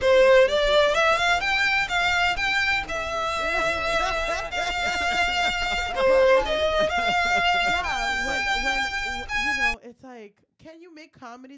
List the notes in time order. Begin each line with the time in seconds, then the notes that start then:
0.01 C5
0.47 D5
0.94 E5
1.17 F5
1.40 G5
1.89 F5
2.36 G5
2.88 E5
4.50 F5
5.95 C5
6.45 D#5
6.89 F5
7.83 G5
9.29 G#5